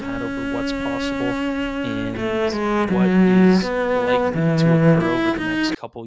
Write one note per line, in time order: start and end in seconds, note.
0.00 2.14 C#4
2.16 2.52 A3
2.52 2.88 G#3
2.89 3.61 F#3
3.61 4.33 B3
4.34 5.01 E3
5.01 5.36 E4
5.37 5.72 D#4